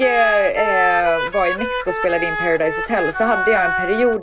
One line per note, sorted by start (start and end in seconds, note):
0.00 0.51 G#4
0.55 1.03 A4
1.03 1.29 B4
1.32 1.57 C#5
1.57 1.84 B4
1.85 2.07 A4
2.07 2.59 G#4
2.61 2.87 A4
2.88 3.13 G#4
3.13 4.16 F#4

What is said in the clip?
eh, eh, var i Mexiko och spelade in Paradise Hotel så hade jag en period